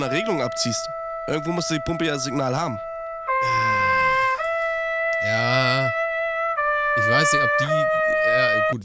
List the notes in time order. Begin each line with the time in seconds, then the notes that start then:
0.00 E5
3.27 C5
4.38 E5
6.56 D5
7.67 D#5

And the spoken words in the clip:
der Regelung abziehst, irgendwo musst du die Pumpe ja das Signal haben. Ja. Ich weiß nicht, ob die. Ja, gut,